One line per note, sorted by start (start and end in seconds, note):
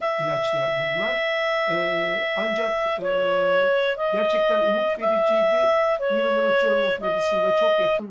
0.00 3.00 E5
3.01 3.96 C#5
3.96 4.96 D#5
5.00 5.99 E5
5.99 6.99 C#5
7.00 8.00 D#5